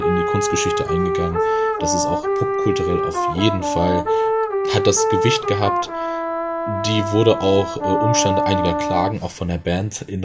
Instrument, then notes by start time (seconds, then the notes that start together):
trombone
0.00 G#4
0.86 G4
1.33 A4
1.79 D4
2.23 G4
3.13 F4
3.37 E4
3.60 D4
4.05 A4
4.50 G4
4.95 A4
5.42 G4
5.63 F4
5.87 E4
7.79 D4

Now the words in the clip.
in die Kunstgeschichte eingegangen. Das ist auch popkulturell auf jeden Fall, hat das Gewicht gehabt. Die wurde auch äh, Umstände einiger Klagen, auch von der Band in